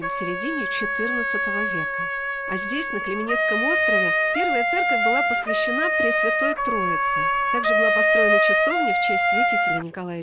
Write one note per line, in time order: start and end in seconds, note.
0.01 3.28 C#5
3.28 4.34 D#5
4.34 5.43 F5
5.45 6.55 D#5
6.57 7.63 C#5
7.63 8.70 D#5
8.70 9.79 F5